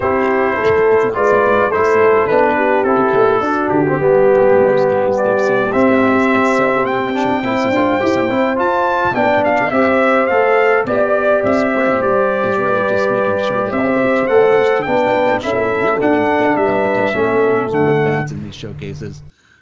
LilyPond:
<<
  \new Staff \with { instrumentName = "trumpet" } { \time 4/4 \tempo 4 = 105 c''2 d''4 c''4 | b'4 a'4. g'4.~ | g'4 d''4 e''2 | g''2. a''4 |
g''8 f''8 e''4 f''4 d''4 | e''4 d''2. | e''4 fis''4 g''4 e''4 | fis''4 e''2 fis''4 | }
  \new Staff \with { instrumentName = "horn" } { \time 4/4 g'4 a'4 b'4 a'4~ | a'8 g'4. fis'4 g'4~ | g'1~ | g'4 c''2. |
d''4 c''2 d''4~ | d''8 c''4. b'2 | c''2 b'4 a'4~ | a'4 b'4 a'2 | }
  \new Staff \with { instrumentName = "trombone" } { \time 4/4 e'2 f'4 e'4 | d'4 e'4 d'8. c'16 b4~ | b2 c'2~ | c'8 d'8 e'8 f'8 g'8 e'8 f'4 |
d'4 g'4 a'4 g'4~ | g'1~ | g'4 a'4 d'4 e'4 | d'2 cis'4 a4 | }
  \new Staff \with { instrumentName = "tuba" } { \time 4/4 c'4 a4 gis4 a4 | b4 c'8 a8 d'8 d8 g4~ | g2 c'2~ | c'4. d'8 e'8 c'8 f'4 |
b4 c'4 a4 b4 | c'4 g2. | c'4 a4 b4 cis'4 | d'4 g4 a4 d4 | }
>>